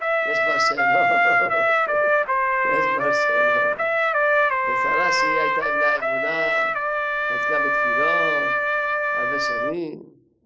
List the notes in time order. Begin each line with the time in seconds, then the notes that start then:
0.00 E5
0.76 F5
1.49 E5
1.87 D5
2.27 C5
2.99 D5
3.78 E5
4.14 D5
4.50 C5
5.60 D5
6.01 E5
6.74 D5